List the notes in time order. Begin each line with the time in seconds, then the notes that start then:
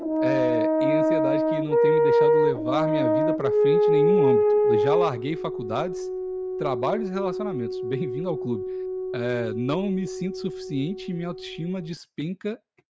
0.00 D#4
1.68 A#4
2.56 D#4
3.39 G#4
5.10 F#4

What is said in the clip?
É, e ansiedade que não tem me deixado levar minha vida para frente em nenhum âmbito. Já larguei faculdades, trabalhos e relacionamentos. Bem-vindo ao clube. É, não me sinto suficiente e minha autoestima despenca